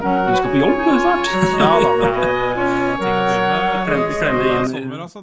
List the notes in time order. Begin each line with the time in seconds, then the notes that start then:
0.00 F#3 C#4 A#4 F#5
0.22 F#4
0.32 B4
0.42 C#3 C#5 G#5
0.65 F4
0.76 D#4
0.87 F4
1.24 F#4 A#5
1.32 F#3
1.51 G#3
1.71 A#3
2.12 B3 D#5 G#5
2.52 C#4 F4 C#5
2.97 F#3 A#4 F#5
3.85 G#3 G#4 D#5
4.24 F#4 C5